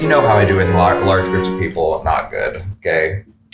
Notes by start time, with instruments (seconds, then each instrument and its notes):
0.00 cello C#3, viola G#3, violin F4 C#5
0.31 cello D#3, violin F#4
0.58 cello F3, viola C#4, violin G#4 B4
0.87 cello C#3, violin F4
1.13 cello F#3, violin F#4 A#4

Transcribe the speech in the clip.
You know how I do with a lot, large groups of people. Not good. Okay,